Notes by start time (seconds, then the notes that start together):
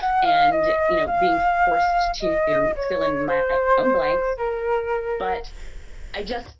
0.00 F#5
0.25 F5
0.51 D#5
1.06 F5
2.20 D#5
2.75 C#5
3.28 C5
4.37 A#4